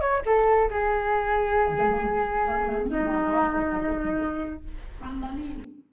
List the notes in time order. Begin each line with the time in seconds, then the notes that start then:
0.00 C#5
0.25 A4
0.70 G#4
2.89 D#4